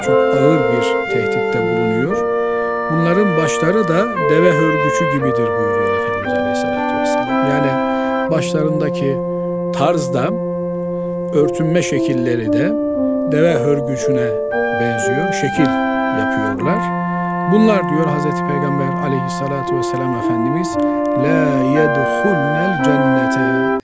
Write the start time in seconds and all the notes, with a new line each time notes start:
0.00 A3 C4 C5 F5
0.53 A#4
1.06 G3 F4 A4
1.58 F3
2.06 A#3 A#4 D5
4.15 A3 C5
5.19 A#3 A#4 D5
6.23 B3 D5 G5
6.75 D4
7.26 C4 E4 C5
8.29 F3 F4 A5
11.41 F4
11.92 E4
12.43 D4 D5
12.94 C4
13.47 A#3
13.99 A3
14.50 A#3 G5
15.01 G3
15.54 C4 E4 C5
16.57 F3 F4 A5
19.66 F4
20.21 E4
20.72 D4 D5
21.25 C4
21.74 A#3 G5
22.78 C4 E4 C5
23.31 G4